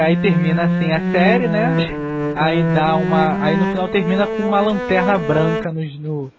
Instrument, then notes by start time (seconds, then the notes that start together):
cello
0.00 F3
0.95 F#3
1.41 E3
1.89 D3
2.39 E3
2.84 F#3
3.30 G3
3.76 A3
4.70 B3
5.16 A3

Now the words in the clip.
Aí termina assim a série, né? Aí dá uma. Aí no final termina com uma lanterna branca no, no,